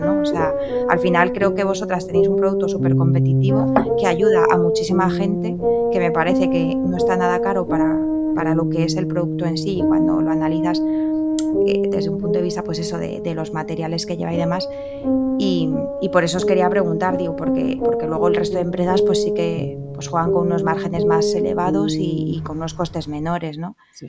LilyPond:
\new Staff \with { instrumentName = "tuba" } { \time 4/4 \tempo 4 = 86 d'8 cis'8 b4 fis4 g4 | c4 c'8 ais8 a4 f4 | ais4 c'4 ais4 dis'4 | dis2 dis'2~ |
dis'8 g4 gis2~ gis8~ | gis8 cis'4 c'4 cis'4 gis8~ | gis8 cis'8 c'8 ais8 gis8 fis8 gis4 | cis4 g4 gis4 dis4 | }